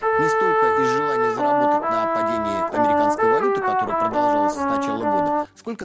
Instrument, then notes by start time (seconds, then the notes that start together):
trombone
0.02 A4
1.38 D4
1.81 E4
2.73 D4
3.18 A4
3.40 G4
3.62 F#4
3.88 E4
4.12 D4
4.54 C#4
5.00 D4